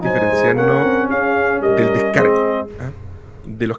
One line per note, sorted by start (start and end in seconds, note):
0.00 0.29 F#3
0.00 0.53 D#4
0.00 0.55 C5
0.00 0.56 G#5
0.31 0.54 G#3
0.54 0.81 A#3
0.54 2.14 C#4
0.54 1.08 A#4
0.54 1.09 F#5
0.83 1.10 C4
1.09 1.60 C#4
1.09 1.61 G#4
1.09 1.62 F5
1.60 2.13 G3
1.60 2.14 A#4
1.60 2.68 D#5
2.14 2.67 G#3
2.14 2.67 C4
2.14 2.68 G#4